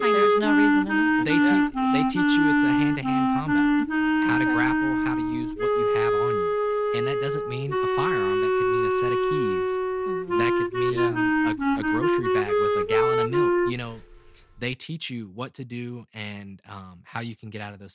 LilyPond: \new Staff \with { instrumentName = "clarinet" } { \time 4/4 \tempo 4 = 140 gis'4 d'4 dis'4 d'4 | c'4 d'2 c'4 | d'4 dis'2.~ | dis'4 gis'2.~ |
gis'2 fis'2~ | fis'1 | f'4 fis'8 f'8 dis'4 cis'8 dis'8 | f'8 fis'8 gis'4 a'4 f'4 | }